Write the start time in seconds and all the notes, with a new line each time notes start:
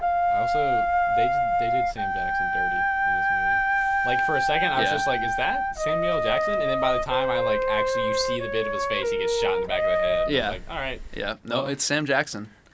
0.00 F5
1.96 G5
5.76 D#5
7.09 C5
8.38 C#5
9.01 A#4
9.67 D#5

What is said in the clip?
I also they did they did Sam Jackson dirty in this movie. Like for a second, I was Yeah. just like, "Is that Samuel Jackson?" And then by the time I like actually you see the bit of his face, he gets shot in the back of the head. And I'm Yeah. like, all right. Yeah, no, Well- it's Sam Jackson,